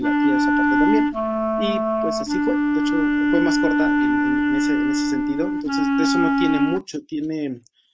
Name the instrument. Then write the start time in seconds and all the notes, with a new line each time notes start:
clarinet
0.00 D4
1.12 A3
2.26 D4
5.65 C#4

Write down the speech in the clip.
latía esa parte también. Y pues así fue, de hecho fue más corta en, ese, en ese sentido, entonces de eso no tiene mucho, tiene,